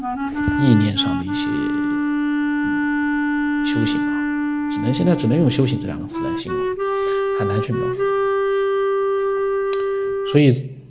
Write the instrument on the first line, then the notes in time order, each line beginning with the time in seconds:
clarinet
0.00 B3
0.15 C#4
0.31 D4
0.92 C#4
1.24 D4
6.10 E4
6.45 F#4
6.75 G4
7.68 F#4
7.96 G4